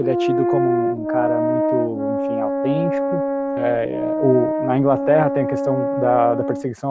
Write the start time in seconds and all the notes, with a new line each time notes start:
0.00 F4
0.95 D#4
1.88 C#4
3.81 D#4
4.77 C#4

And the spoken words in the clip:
ele é tido como um, um cara muito, enfim, autêntico, é, o, na Inglaterra tem a questão da, da perseguição